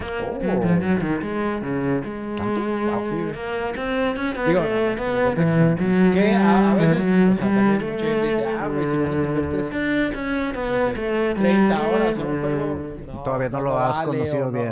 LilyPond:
\new Staff \with { instrumentName = "cello" } { \time 4/4 \tempo 4 = 148 ais4 fis8 f8 fis8 dis8 gis4 | cis4 gis2.~ | gis16 ais4 c'4 cis'8 b8 a8.~ | a16 b4 e4 fis4 g8.~ |
g8. e8 fis4 g4 a8.~ | a4~ a16 d2~ d8. | d'4 cis'4 b4 a4 | g4 a4 d2 | }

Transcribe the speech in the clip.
Oh. ¿Tanto? Wow. Sí, güey. Digo, nada más como contexto. Que a, a veces, o sea, también mucha gente dice, ah, güey, si no les inviertes, no sé, 30 horas a un juego, no. Todavía no lo has conocido o no- bien.